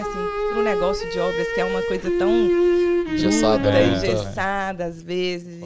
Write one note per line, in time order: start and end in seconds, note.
0.00 1.00 G#4
1.00 2.01 A#4
2.04 3.05 F4
3.05 3.50 D#4
3.50 4.01 C#4